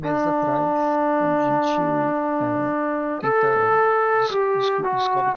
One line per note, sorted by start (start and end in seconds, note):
0.02 3.22 D4
3.22 4.30 A4
4.30 4.83 G4
4.83 5.35 F#4